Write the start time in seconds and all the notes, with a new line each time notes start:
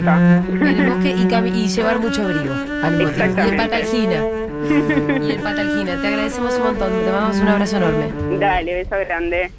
0.00 F3
0.42 F#3
1.79 B3
2.03 C#4
2.23 D4
2.47 C#4
2.67 D4
3.15 F#3
3.35 G3
3.60 A3
4.48 D3
5.40 D4
5.86 C#4
6.31 B3
6.75 A3
7.23 G3
7.65 A3
8.11 D3